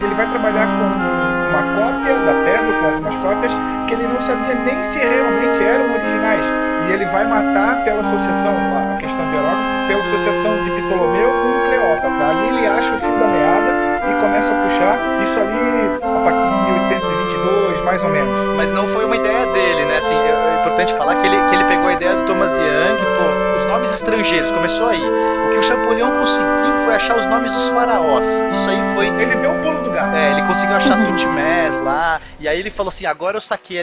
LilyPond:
<<
  \new Staff \with { instrumentName = "flute" } { \time 4/4 \tempo 4 = 60 gis'2 ais'4 gis'4 | dis''2. f''4 | g''4 gis''2 g''4~ | g''4 f''2 e''4 |
f''8 e''8 d''2 e''4 | f''4 g''4 e''4 d''4 | e''4 c''4 d''4 e''4~ | e''4 d''4.~ d''16 c''4~ c''16 | }
  \new Staff \with { instrumentName = "oboe" } { \time 4/4 dis'4 f'4 g'4 dis'4 | gis'1 | ais'4 c''2 cis''4 | c''8 ais'8 a'4 g'2 |
c''2 b'4 c''4~ | c''4 d''4 c''2 | b'4 a'4 g'2 | a'2 g'2 | }
  \new Staff \with { instrumentName = "clarinet" } { \time 4/4 c'4. cis'4 dis'8 c'4~ | c'4 cis'4 dis'4 cis'4~ | cis'4 c'4 f'2 | e'4 f'4 d'4 e'8 d'8 |
c'4 a'4 g'2 | a'4 d'4 e'8 g'8 a'4 | e'2 d'4 c'4~ | c'2 b4 e'4 | }
  \new Staff \with { instrumentName = "bassoon" } { \time 4/4 gis8 g8 f4 dis4 gis,4 | gis4 ais4 c'4 cis'4 | g4 gis4 f4 ais4 | c'4 d'4 b4 c'8 b8 |
a8 g8 f4 g4 c'8 b8 | a4 b4 c'4 fis4 | gis4 a4 b4 c'8 b8 | a8 g8 f4 g4 c4 | }
>>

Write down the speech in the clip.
Ele vai trabalhar com uma cópia da pedra, com algumas cópias que ele não sabia nem se realmente eram originais. E ele vai matar pela associação, a questão de hierógrafo, pela associação de Ptolomeu com Cleópatra. Ali ele acha o fio da meada e começa a puxar isso ali a partir de 1822, mais ou menos. Mas não foi uma ideia dele, né? Assim, é, é importante falar que ele, que ele pegou a ideia do Thomas Young, pô, os nomes estrangeiros, começou aí. O que o Champollion conseguiu foi achar os nomes dos faraós. Isso aí foi. Ele deu o pulo do gato. É, ele conseguiu achar Tutmés lá, e aí ele falou assim: agora eu saquei a